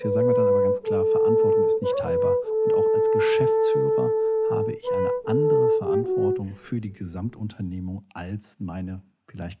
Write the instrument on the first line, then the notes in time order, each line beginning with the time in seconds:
horn
0.00 B4
0.83 A4
1.82 B4
1.92 C#5
2.04 B4
2.43 A4
4.83 B4
5.24 A4
5.83 G4
6.03 F#4